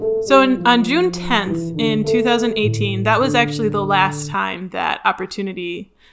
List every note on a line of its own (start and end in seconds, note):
0.00 0.27 A3
0.27 0.56 G3
0.56 1.43 F3
1.46 1.74 E3
1.74 2.03 D3
2.04 2.62 A3
2.62 3.20 A2
3.20 4.35 D3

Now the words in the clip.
So in, on June 10th in 2018, that was actually the last time that Opportunity.